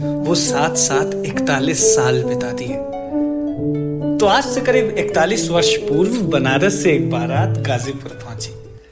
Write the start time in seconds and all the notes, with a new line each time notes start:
0.00 D4
0.46 B3
0.89 G3
1.33 C4
1.79 A3
2.22 B3
2.67 C#4
3.10 D4
3.57 D3
4.00 D4
4.23 C#4
4.44 B3
4.69 A3
4.88 G#3
5.13 F#3
5.33 E3
5.56 A3
5.80 G#3
6.00 F#3
6.23 E3
6.47 D3
6.90 E3
7.34 A2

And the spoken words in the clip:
वो साथ साथ इकतालीस साल बिता दिए तो आज से करीब इकतालीस वर्ष पूर्व बनारस से एक बारात गाजीपुर पहुँची।